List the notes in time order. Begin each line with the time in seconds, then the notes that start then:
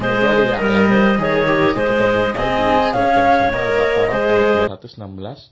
0.00 G#3 G#4 C5 D#5
0.57 G3 A#4
0.90 C5
1.18 D#3 G#4 C#5
1.46 G4
1.74 G#3 G#4 C5
2.35 C4 D#5 G#5
2.92 C#4 C#5 F5
3.52 A#3 A#4 D#5
4.10 G#3 G#4 C5